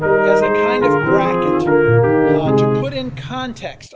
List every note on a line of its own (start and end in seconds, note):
0.00 0.43 G3
0.00 0.81 D#4
0.00 0.51 A#4
0.00 0.41 A#4
0.41 0.81 G#3
0.41 0.81 C5
0.53 1.04 G#4
0.81 1.01 D3
0.81 1.01 F4
0.81 1.21 A#4
1.03 1.22 E3
1.03 1.64 C4
1.03 1.24 G4
1.22 1.42 F3
1.22 2.05 F4
1.22 1.64 G#4
1.43 1.63 D#3
1.64 1.84 D3
1.64 2.44 A#3
1.64 2.02 A#4
1.86 2.03 A#2
2.02 2.22 D#3
2.02 2.86 D#4
2.02 2.42 G4
2.22 2.42 D3
2.44 2.84 C3
2.44 2.84 G#3
2.44 2.87 G#4